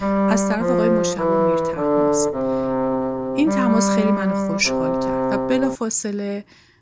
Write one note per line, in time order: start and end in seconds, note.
0.00 0.58 G3
0.58 1.15 F3
1.15 1.73 E3
1.74 2.31 D3
2.31 3.45 C3
3.45 4.60 G3
4.64 5.75 C3